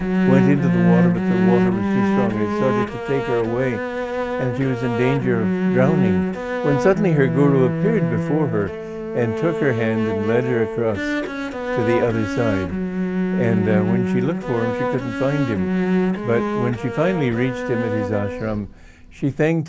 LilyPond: \new Staff \with { instrumentName = "cello" } { \time 4/4 \tempo 4 = 104 fis4 f4 fis4 g4 | gis4 ais4 b2 | ais4 fis2 b4 | e2. a4~ |
a2. d'8 cis'8 | b4 cis'4 fis2~ | fis4 b4 cis'4 fis4 | gis4 ais4 b2 | }